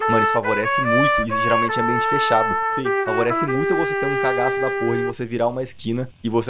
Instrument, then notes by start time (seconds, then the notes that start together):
trumpet
0.00 A4
0.43 B4
0.63 C#5
0.84 D5
1.29 C#5
1.68 A4
2.84 G4
3.05 F#4
3.29 E4
3.47 G4